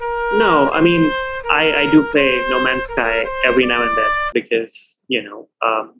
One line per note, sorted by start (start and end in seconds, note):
0.00 0.71 A#4
0.71 1.43 C5
1.44 2.16 A#4
2.16 2.88 C5
2.88 3.24 A#4
3.24 3.60 C5
3.61 4.32 D5